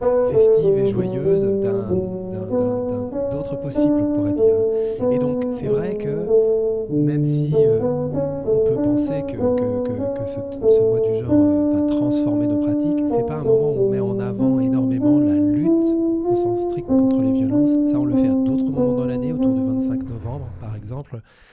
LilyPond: \new Staff \with { instrumentName = "tuba" } { \time 4/4 \tempo 4 = 96 b8 a8 g8 fis8 g4 fis4 | b4 cis'4 d'4 a4 | b4 gis4 a4 d4 | a8 b8 cis'8 a8 d'8 cis'8 b4 |
cis'4 a4 d'2~ | d'4 ais8 a8 g4 c'4 | d'4 e'4 f'4 c'4 | d'4 c'4 b4 c'4 | }